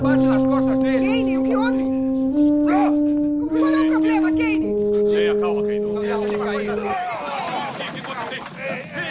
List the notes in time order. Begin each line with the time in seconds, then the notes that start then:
0.00 C4
2.31 D4
3.46 D#4
4.61 G#3